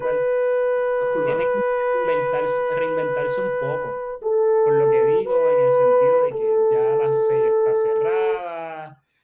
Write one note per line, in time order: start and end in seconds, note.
0.00 4.20 B4
4.22 5.25 A4
5.25 6.31 B4
6.31 8.41 A4